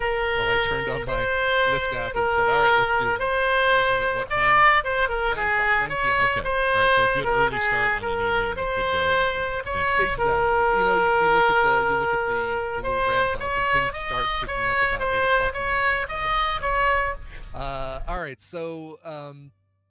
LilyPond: \new Staff \with { instrumentName = "oboe" } { \time 4/4 \tempo 4 = 112 ais'2 c''2 | ais'2 c''2 | d''4 c''8 ais'8 gis'4 cis''4 | c''4. ais'8 gis'4 ais'4 |
c''2 cis''4 ais'4~ | ais'1 | c''4 cis''4 dis''4 cis''4 | c''4 cis''4 dis''4 cis''4 | }